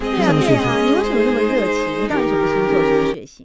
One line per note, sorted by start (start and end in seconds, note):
0.00 2.10 G#3
0.00 0.50 C4
0.00 2.10 G#4
0.00 1.03 D#5
0.50 1.03 C#4
1.03 2.64 D#4
1.03 2.08 C5
2.09 3.14 D#3
2.09 3.14 G4
2.09 3.14 A#4
2.64 3.14 C#4